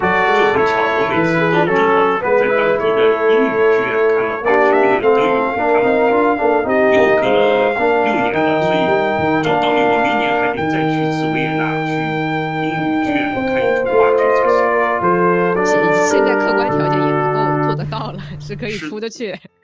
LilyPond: <<
  \new Staff \with { instrumentName = "trumpet" } { \time 4/4 \tempo 4 = 108 d''4 cis''4 b'4 a'4 | b'4 cis''2. | d''8 e''8 f''2. | dis''4 f''2 g''4~ |
g''4 f''2 g''4~ | g''1~ | g''4 f''8 dis''8 d''4 c''4 | d''4 ais'4 a'2 | }
  \new Staff \with { instrumentName = "horn" } { \time 4/4 a'2~ a'8 gis'8 a'4 | b'4 a'2. | g'4 a'4 ais'4. a'8 | g'4 c''4 ais'2~ |
ais'1~ | ais'1 | c''2~ c''8 ais'8 a'4~ | a'4. g'8 fis'2 | }
  \new Staff \with { instrumentName = "trombone" } { \time 4/4 fis'4 e'4.~ e'16 d'16 cis'4 | b8 e'2.~ e'8 | d'4 c'4 d'8 dis'8 f'8 d'8 | dis'2 d'4 dis'4~ |
dis'4 d'2 dis'4~ | dis'1~ | dis'4 f'2. | d'1 | }
  \new Staff \with { instrumentName = "tuba" } { \time 4/4 fis8 gis8 a4 e4 fis4 | gis4 a2. | ais4 a4 ais8 c'8 d'8 ais8 | c'8 ais8 gis4 ais4 dis8 f8 |
g8 dis8 ais2 dis4~ | dis2. dis'8 d'8 | c'8 ais8 a4 ais4 f4 | fis4 g4 d2 | }
>>